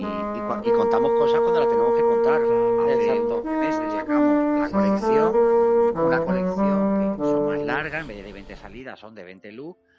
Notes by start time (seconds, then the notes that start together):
0.00 G#3
0.63 A#3
3.43 D#4
4.06 D4
4.72 G3
5.00 A3
5.31 A#3
5.94 E3
6.26 F#3
6.55 G3
7.16 D3